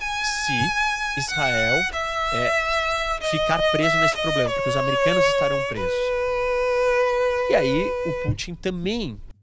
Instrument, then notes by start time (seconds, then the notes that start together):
violin
0.00 G#5
1.27 F#5
1.92 E5
3.20 D#5
3.82 E5
4.15 D#5
4.47 C#5
5.76 B4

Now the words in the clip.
se Israel é, ficar preso nesse problema, porque os americanos estarão presos. E aí o Putin também